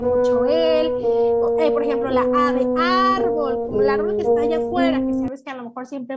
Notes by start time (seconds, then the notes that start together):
0.01 B3
1.02 A#3
2.11 B3
3.17 A#3
3.71 G#3
4.23 A#3
4.75 C4